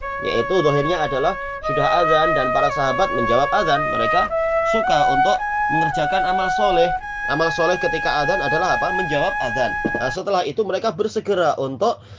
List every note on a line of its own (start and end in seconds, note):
0.01 1.61 C#5
1.61 2.69 D#5
2.69 3.74 C#5
3.74 4.28 D#5
4.29 4.83 E5
4.83 5.36 F#5
5.37 5.91 G#5
5.91 6.98 F#5
7.00 10.15 G#5